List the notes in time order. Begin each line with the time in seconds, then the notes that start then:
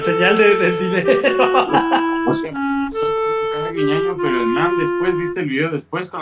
0.00 A4
1.02 G4
1.24 F#4
1.65 E4
2.50 C#4
2.91 A4
3.74 G4
4.15 F4